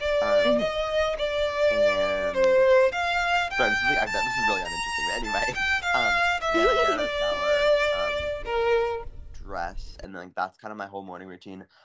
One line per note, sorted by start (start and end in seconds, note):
0.00 0.58 D5
0.58 1.16 D#5
1.18 2.34 D5
2.34 2.92 C5
2.92 3.50 F5
3.50 4.06 G5
4.06 4.64 A5
4.64 5.23 A#5
5.24 5.53 A5
5.54 5.82 G5
5.82 6.40 F5
6.41 6.97 E5
6.97 8.43 D5
8.45 9.03 A#4